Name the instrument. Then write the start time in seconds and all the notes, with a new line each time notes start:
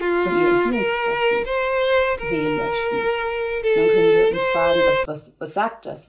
violin
0.00 F4
0.72 A#4
1.45 C5
2.18 A#4
3.62 A4
4.32 C5